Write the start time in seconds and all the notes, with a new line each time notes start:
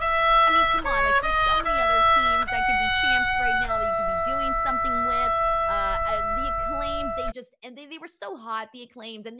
0.00 E5
0.84 C#5
1.22 D#5
1.64 E5
2.47 F#5
3.68 E5